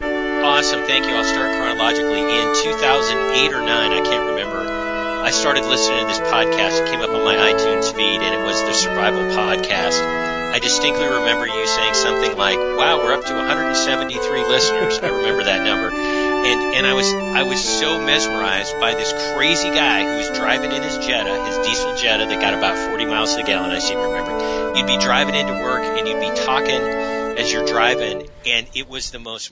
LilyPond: <<
  \new Staff \with { instrumentName = "violin" } { \time 4/4 \tempo 4 = 68 d''4 e''4 fis''4 e''4 | d''4 e''4 cis''4 b'4 | a'4 cis''4 dis''4 e''4 | fis''4 e''4 d''4 e''4 |
fis''4 g''4 a''4 b''8 a''8 | g''4 fis''2. | g''2 fis''2 | e''4. d''8 e''4 d''4 | }
  \new Staff \with { instrumentName = "oboe" } { \time 4/4 a'2~ a'8 d''8 cis''4 | a'4 b'4. a'4 gis'8 | e'4 a'2 gis'4 | b'4 c''4 b'8 a'8 g'4 |
c''4 d''2. | cis''4 a'2. | b'4 a'2 b'4~ | b'4 a'2. | }
  \new Staff \with { instrumentName = "horn" } { \time 4/4 fis'4 e'4 a'4. g'8 | fis'4 e'2. | cis'4 e'4 fis'4 b4 | d'4 a'8 g'8 fis'4 e'4 |
a'4 g'8 e'8 fis'4 g'8 fis'8 | e'4 d'2.~ | d'4 e'4 d'2~ | d'4. cis'16 b16 cis'4 fis'4 | }
  \new Staff \with { instrumentName = "bassoon" } { \time 4/4 d'4 cis'4 d'4 a4 | d4 gis4 a4 e4 | a,4 a8 gis8 fis4 e4 | b4 a4 b4 c'4 |
b8 a8 b8 cis'8 d'4 g4 | a4 d4 d'4 c'4 | b4 cis'4 d'8 cis'8 b8 a8 | g4 a2 d4 | }
>>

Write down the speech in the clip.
Awesome. Thank you. I'll start chronologically. In 2008 or 9, I can't remember, I started listening to this podcast. It came up on my iTunes feed and it was the survival podcast. I distinctly remember you saying something like, "Wow, we're up to 173 listeners." I remember that number, and and I was I was so mesmerized by this crazy guy who was driving in his Jetta, his diesel Jetta that got about 40 miles a gallon. I seem to remember. You'd be driving into work and you'd be talking as you're driving, and it was the most